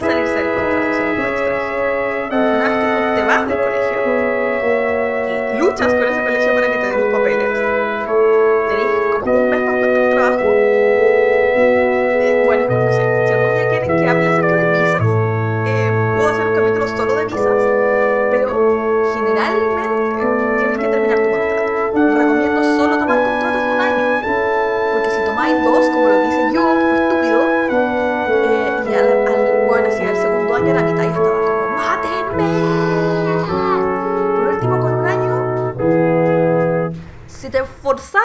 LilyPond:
<<
  \new Staff \with { instrumentName = "trumpet" } { \time 4/4 \tempo 4 = 52 e''2 fis''4 e''4~ | e''4 dis''4 b'4 cis''4 | dis''4 e''2 dis''4 | e''8 d''8 cis''2 d''4 |
cis''4. d''8 e''4 fis''4 | gis''4 a''2 gis''4 | fis''4 e''2 cis''4 | b'4 a'2 gis'4 | }
  \new Staff \with { instrumentName = "horn" } { \time 4/4 b'4 cis''4 dis''4 cis''4~ | cis''4 b'2 a'8 gis'8 | fis'4 gis'4 fis'8 gis'8 a'4 | gis'4 e'2.~ |
e'2 a'2 | b'4 a'4 b'2~ | b'4. a'8 gis'4 a'4 | gis'4 fis'8 gis'8 fis'4 e'4 | }
  \new Staff \with { instrumentName = "trombone" } { \time 4/4 gis'2 a'4 gis'4 | fis'2~ fis'8 e'4. | b1~ | b4 a2 b4 |
a2~ a8 e'8 d'4~ | d'4 e'4 b4 e'4 | d'8 cis'8 b4 e'2~ | e'8 dis'8 cis'4 dis'4 b4 | }
  \new Staff \with { instrumentName = "tuba" } { \time 4/4 e'8 dis'8 cis'4 c'4 cis'8 b8 | ais4 b4 gis4 a4 | b4 gis8 a8 b4 b,4 | e4 a,4 a4 gis4 |
a4. b8 cis'4 d'4 | b4 cis'4 dis'4 e'4 | b8 a8 gis4 fis8 e8 a4 | e4 fis4 b,4 e4 | }
>>